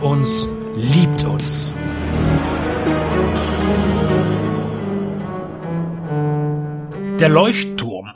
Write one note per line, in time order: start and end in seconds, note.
0.00 0.87 A3
0.87 1.74 D3
1.74 2.17 D4
2.20 2.60 C#4
2.60 3.04 B3
3.07 3.48 A3
3.48 4.35 G3
4.35 4.78 A3
4.78 5.21 G3
5.23 5.64 F#3
5.64 6.06 E3
6.06 6.93 D3
6.94 7.81 G3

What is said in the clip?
uns, liebt uns. Der Leuchtturm